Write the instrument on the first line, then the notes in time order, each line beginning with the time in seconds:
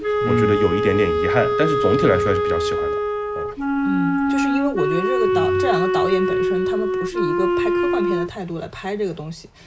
clarinet
0.00 G#4
3.56 C#4
4.74 F#4
7.12 F4